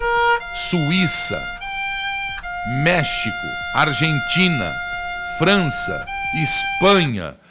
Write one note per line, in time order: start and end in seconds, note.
0.00 0.39 A#4
0.39 1.60 F5
1.60 2.41 G5
2.42 6.06 F5
6.06 7.07 G5